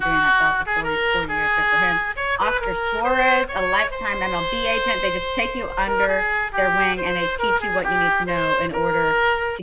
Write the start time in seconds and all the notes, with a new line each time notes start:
0.00 F#4
0.66 G#4
0.83 A#4
1.28 G#4
2.16 C#5
2.41 B4
2.60 A#4
3.03 C5
3.47 C#5
3.90 C5
5.87 A#4
6.08 G#4
6.52 G4
6.97 C5
7.39 A#4
7.60 G#4
7.83 G4
8.26 C5
8.72 A#4